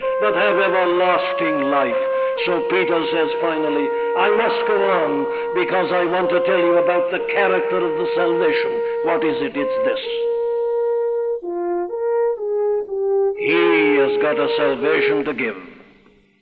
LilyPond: \new Staff \with { instrumentName = "horn" } { \time 4/4 \tempo 4 = 126 c''2 cis''2 | c''4 ais'2.~ | ais'1~ | ais'4 c''2 ais'4~ |
ais'1 | c''4 ais'2. | f'4 ais'4 gis'4 g'4 | gis'2 ais'4 gis'4 | }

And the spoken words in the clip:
but have everlasting life. So Peter says finally, I must go on because I want to tell you about the character of the salvation. What is it? It's this. He has got a salvation to give.